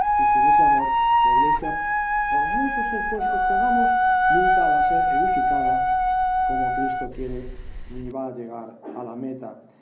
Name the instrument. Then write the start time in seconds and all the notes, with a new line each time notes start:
flute
0.00 G#5
0.79 A#5
1.61 G#5
3.17 F#5